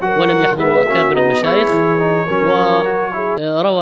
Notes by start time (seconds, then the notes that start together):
0.00 F#3 F#4 A#4 F#5
0.56 G#3 B3 B4 E5
0.84 A#3 C#4 F#4
1.13 B3 D#4 D#5
1.41 E4 G#4 C#5
1.69 E3
1.99 D#4
2.25 F#3 C#4 A#4
2.84 F#4
3.12 E4 G#4